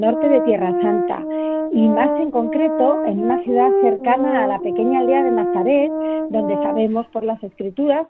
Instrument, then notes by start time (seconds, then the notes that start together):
horn
0.00 D#4
0.55 F4
1.15 D#4
1.71 D4
2.31 D#4
3.15 F4
3.46 G4
3.98 C4
4.59 F4
5.76 D#4
6.29 D4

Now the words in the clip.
norte de Tierra Santa, y más en concreto en una ciudad cercana a la pequeña aldea de Nazaret, donde sabemos por las escrituras